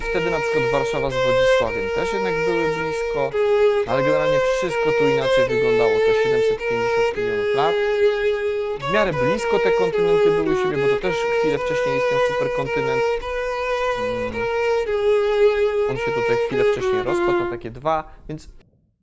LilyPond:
\new Staff \with { instrumentName = "violin" } { \time 4/4 \tempo 4 = 109 ais'2 c''4 ais'4~ | ais'2 gis'4 c''4~ | c''8 ais'4 c''8 a'2 | ais'4 gis'2. |
cis''8 b'8 ais'4 gis'4 fis'8 gis'8 | ais'4 b'2 ais'4 | b'2 ais'4 gis'4~ | gis'4 ais'4 gis'8 fis'8 f'4 | }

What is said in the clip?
wtedy na przykład Warszawa z Wodzisławiem też jednak były blisko, no ale generalnie wszystko tu inaczej wyglądało. To 750 milionów lat. W miarę blisko te kontynenty były siebie, bo to też chwilę wcześniej istniał superkontynent. Mm. On się tutaj chwilę wcześniej rozpadł na takie dwa, więc